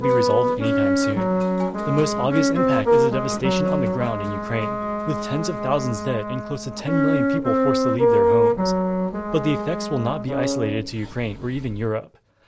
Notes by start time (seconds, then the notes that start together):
0.00 B3
0.58 C#4
1.15 F#3
1.72 G#3
2.28 C#4
2.54 C4
2.84 A#3
3.10 G#3
3.43 F#3
3.97 G#3
6.84 C#4
7.43 C4
7.98 A#3
8.56 F#3
9.11 G#3
10.26 C#3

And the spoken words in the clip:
be resolved anytime soon. The most obvious impact is the devastation on the ground in Ukraine, with tens of thousands dead and close to 10 million people forced to leave their homes. But the effects will not be isolated to Ukraine or even Europe.